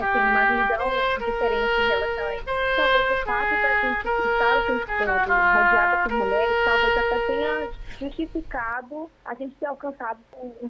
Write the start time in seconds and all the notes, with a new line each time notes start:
0.00 G4
0.78 C5
1.20 A#4
2.46 C5
3.25 G#4
4.04 A#4
4.87 G#4
5.06 F#4
5.28 F4
6.09 A#4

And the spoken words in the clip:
Tem uma visão diferente em relação a isso talvez o fato da gente estar o tempo todo rodeada por mulheres, talvez até tenha justificado a gente ter alcançado um, um,